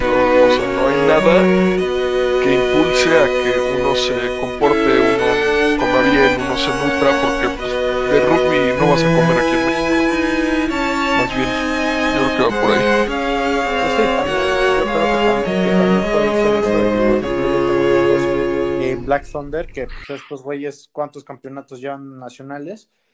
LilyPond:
<<
  \new Staff \with { instrumentName = "violin" } { \time 4/4 \tempo 4 = 101 b'4 cis''2 dis''4~ | dis''2.~ dis''8. e''16~ | e''8. fis''4 g''4 fis''4~ fis''16~ | fis''8. dis''2 gis''4~ gis''16~ |
gis''2 a''4 gis''4~ | gis''4 fis''4 f''2 | fis''4 f''4 dis''2~ | dis''4 cis''2. | }
  \new Staff \with { instrumentName = "violin" } { \time 4/4 fis'4. gis'8 ais'4 b'4~ | b'2.~ b'8. a'16~ | a'4.~ a'16 b'4 cis''4~ cis''16~ | cis''8. b'2.~ b'16~ |
b'2 cis''4 dis''4~ | dis''4 c''4 cis''2~ | cis''1 | c''4 gis'2. | }
  \new Staff \with { instrumentName = "viola" } { \time 4/4 dis'4 cis'4 fis'2~ | fis'2.~ fis'8. e'16~ | e'8. d'2 cis'4~ cis'16~ | cis'8. fis'2 e'4~ e'16~ |
e'2. dis'4~ | dis'4 gis'2. | fis'4 gis'4 ais'4 gis'4~ | gis'8 fis'8 f'2. | }
  \new Staff \with { instrumentName = "cello" } { \time 4/4 b4 ais4 fis4 b4~ | b2.~ b8. cis'16~ | cis'8. d'4 b4 ais4~ ais16~ | ais8. b2 e4 e'16~ |
e'4 dis'4 cis'4 c'4~ | c'4 gis4 cis'4 c'4 | ais4 gis4 fis4 gis4 | gis,4 cis2. | }
>>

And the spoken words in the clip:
no, o sea, no hay nada que impulse a que uno se comporte, uno coma bien, uno se nutra, porque pues, de rugby no vas a comer aquí en México, ¿no? Más bien, yo creo que va por ahí. Pues sí, también yo creo que, que también puede ser eso de que, por ejemplo, yo tengo amigos en Black Thunder, que pues estos güeyes, ¿cuántos campeonatos llevan nacionales?